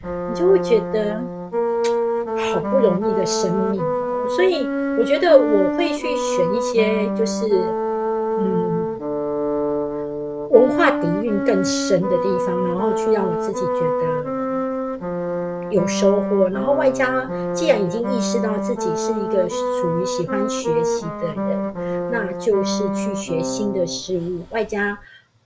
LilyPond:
\new Staff \with { instrumentName = "bassoon" } { \time 4/4 \tempo 4 = 80 f2 ais4 a8 g8 | a4 b4 cis'4 d'4 | b4 g4 a2 | d2 d'4 cis'4 |
b4 a4 b4 c'4 | f4 g4 c4 f4 | g4 a4 b4 c'8 ais8 | gis8 g8 f4 g4 c4 | }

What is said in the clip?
你就会觉得好不容易的生命哦，所以我觉得我会去选一些就是嗯文化底蕴更深的地方，然后去让我自己觉得。有收获，然后外加既然已经意识到自己是一个属于喜欢学习的人，那就是去学新的事物。外加